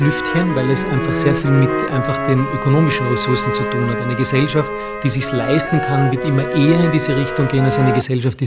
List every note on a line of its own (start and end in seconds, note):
0.00 0.22 B3
0.00 0.92 D#4
0.00 0.47 F#4
0.00 0.94 B4
0.22 0.46 A#3
0.47 0.69 G#3
0.47 1.42 G#4
0.69 0.93 F#3
0.94 1.41 E3
0.94 1.43 E4
0.94 1.41 C#5
1.41 1.88 D#3
1.41 1.88 F#4
1.41 1.66 A#4
1.41 1.90 D#5
1.67 1.89 C5
1.88 2.36 C#3
1.88 5.66 G#4
1.88 2.36 C#5
1.88 2.35 E5
2.35 5.18 G#3
2.35 5.19 C5
2.35 5.18 D#5
5.18 5.66 C#4
5.18 6.14 C#5
5.18 5.66 E5
5.66 6.14 A#3
5.66 7.56 F#4
5.66 6.13 F#5
6.14 7.08 B3
6.14 8.01 B4
6.14 7.55 D#5
7.12 7.57 A#3
7.55 8.01 G#3
7.55 8.01 G#4
7.55 8.01 F5